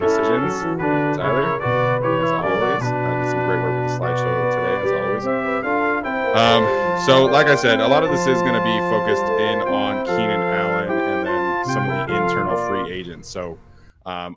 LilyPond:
<<
  \new Staff \with { instrumentName = "trumpet" } { \time 4/4 \tempo 4 = 149 a'2 b'4 cis''4 | d''4 cis''4 d''4 b'4~ | b'2 d''2~ | d''4 e''4 f''4 g''4 |
a''2 g''2 | a''1 | g''4 f''2 g''4 | a''4 g''4 f''4 d''4 | }
  \new Staff \with { instrumentName = "horn" } { \time 4/4 e'4 fis'2 gis'8 ais'8 | b'2 ais'4 fis'4~ | fis'2 b'2~ | b'4 c''8 b'8 a'4 c''4~ |
c''4. d''16 e''16 d''4 c''4~ | c''1~ | c''1~ | c''4. ais'8 a'4 ais'4 | }
  \new Staff \with { instrumentName = "trombone" } { \time 4/4 cis'2 d'4 e'4 | fis'4 g'8 e'8 cis'8 fis'8 d'4~ | d'2 fis'2 | g'2 f'4 e'4 |
f'2. e'4 | f'1~ | f'8 e'8 a'2 g'4 | f'4. e'8 f'2 | }
  \new Staff \with { instrumentName = "tuba" } { \time 4/4 a4 fis8 e8 d4 cis4 | b,4 e4 fis4 b,4~ | b,2. b4 | g4 c'4 d'4 c'8 ais8 |
a8 g8 f4 ais4 c'4 | f2~ f8 g8 a8 ais8 | c'4 f2 e'4 | f'4 c4 f4 ais4 | }
>>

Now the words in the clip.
decisions. Thank you, Tyler. As always, I did some great work with the slideshow today, as always. Um, so, like I said, a lot of this is going to be focused in on Keenan Allen and then some of the internal free agents. So, um,